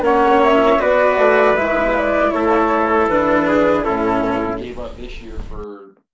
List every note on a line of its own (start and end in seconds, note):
0.00 0.76 A#3
0.00 0.79 C#4
0.00 0.80 C#5
0.00 0.41 F#5
0.43 0.81 E5
0.79 1.17 B3
0.79 1.55 F#4
0.79 2.32 B4
0.79 1.56 D5
1.17 1.55 A3
1.56 2.33 G#3
1.56 3.09 E4
1.56 1.94 E5
1.96 2.31 D5
2.31 3.08 A3
2.31 3.48 A4
2.31 3.07 C#5
3.08 3.84 E3
3.08 3.85 D4
3.08 3.82 B4
3.48 3.85 G#4
3.82 4.64 A2
3.82 4.61 C#4
3.82 4.61 E4
3.82 4.58 A4